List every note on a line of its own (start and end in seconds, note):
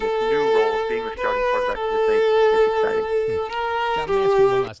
0.00 1.15 A4
1.17 1.74 B4
1.74 3.49 A4
3.49 4.07 A#4
4.07 4.65 G4